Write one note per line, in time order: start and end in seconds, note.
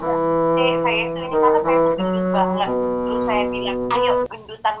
0.00 1.29 E3
1.30 1.62 D#3
1.62 1.95 E3
1.97 2.62 F#3
2.63 3.92 B2
3.92 4.25 B3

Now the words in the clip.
enggak saya itu ini karena saya tuh gendut banget. Terus saya bilang ayo gendutan